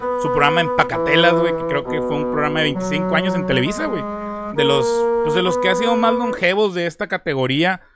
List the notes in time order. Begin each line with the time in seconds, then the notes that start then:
0.00 B3
0.90 E3
1.83 B2
2.74 F#3
3.64 G#3
4.55 A#3
5.43 B3